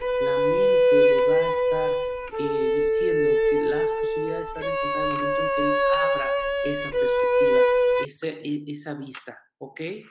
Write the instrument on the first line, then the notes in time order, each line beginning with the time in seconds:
violin
0.00 B4
2.30 A4
4.61 C#5
6.92 B4